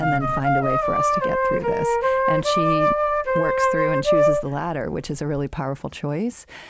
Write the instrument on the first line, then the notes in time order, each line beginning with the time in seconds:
flute
0.00 F5
0.20 D#5
0.43 F5
0.62 D#5
0.82 D5
1.20 C5
1.62 A#4
2.01 C5
2.43 D5
3.25 C5
4.04 D5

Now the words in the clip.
and then mm-hmm. find a way for us to get through this? And she works through and chooses the latter, which is a really powerful choice.